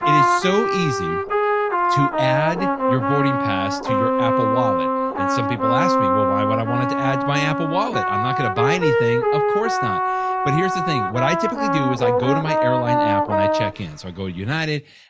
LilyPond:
\new Staff \with { instrumentName = "trombone" } { \time 4/4 \tempo 4 = 140 f'4 g'2 gis'4 | f'4 dis'4 cis'8 c'8 cis'4~ | cis'4 c'2. | cis'4 c'2~ c'8 cis'8~ |
cis'2~ cis'8 fis'4. | gis'8 ais'4 gis'4 fis'4.~ | fis'2 e'4 cis'4 | b8 cis'8 dis'4 d'4 dis'4 | }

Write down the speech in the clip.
It is so easy to add your boarding pass to your Apple wallet. And some people ask me, well, why would I want it to add to my Apple wallet? I'm not going to buy anything. Of course not. But here's the thing. What I typically do is I go to my airline app when I check in. So I go to United,